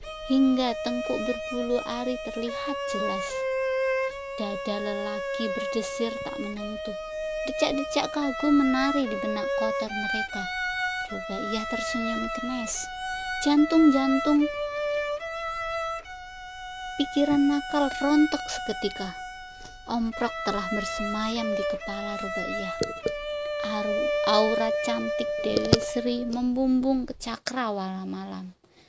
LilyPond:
\new Staff \with { instrumentName = "violin" } { \time 4/4 \tempo 4 = 73 dis''2. cis''4 | c''4 cis''2. | dis''2 e''4 cis''4 | g''8 fis''4 e''2 fis''8~ |
fis''8 e''4 d''4 e''4 fis''8~ | fis''1~ | fis''8 e''4. d''8 e''4. | d''1 | }